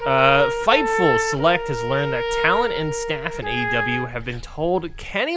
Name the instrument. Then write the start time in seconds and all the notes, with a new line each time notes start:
oboe
0.00 A#4
0.67 A4
1.38 A#4
3.42 G#4